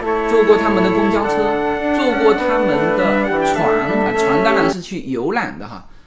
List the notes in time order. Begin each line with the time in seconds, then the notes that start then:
0.00 A3 E4 A4 C#5
0.63 A2
1.20 D3 D4 F#5
1.78 D4
2.09 C#4
2.37 B3 B4
2.70 A3
2.98 G3 E5
3.23 G4 F#5
3.30 E3
3.41 G5
3.55 A3 A4 E5
3.87 G3
4.12 A3 C#4
4.46 G4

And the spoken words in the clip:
坐过他们的公交车，坐过他们的船啊，船当然是去游览的哈。